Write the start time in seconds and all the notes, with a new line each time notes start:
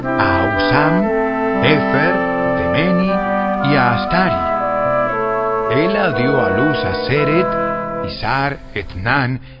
0.00 C4 E4 G4 E5
0.52 B3 D4
1.01 A3 C4 A4
1.52 G3
2.04 F3 D5
3.06 G3 B3 G4
3.58 F4
4.06 G#3 E4 E5
4.60 D5
5.08 A3 C#5
6.10 D#3 F#4 B4
7.12 E3 G#3 E4